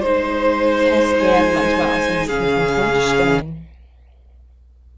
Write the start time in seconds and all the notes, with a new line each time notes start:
0.00 G#3 D#4 C5
1.18 G#5
2.25 C#3 C#4 G#4 F5